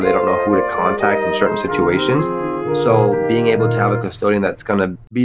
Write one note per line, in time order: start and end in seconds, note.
0.00 0.48 A3
0.00 0.99 F4
0.00 0.71 C5
0.00 0.24 F5
0.26 0.50 D#5
0.50 0.74 A#3
0.50 0.98 D5
0.74 0.98 G#3
0.74 0.83 A#4
0.83 0.95 C5
0.96 1.45 G3
0.96 1.66 D#4
0.96 1.44 A#4
0.96 1.45 D#5
1.45 1.69 G#3
1.45 1.57 A4
1.45 1.69 C5
1.57 1.92 G#4
1.66 1.92 D3
1.66 1.90 F4
1.66 2.17 A#4
1.92 2.15 D#3
1.92 2.65 C4
1.92 2.15 G4
2.15 2.39 F3
2.15 3.10 F4
2.15 3.11 G#4
2.39 2.63 D#3
2.65 2.88 D3
2.65 4.07 A#3
2.88 3.08 A#2
3.08 3.56 D#3
3.08 4.05 D#4
3.08 3.58 G4
3.56 4.03 A#2
3.56 4.06 F4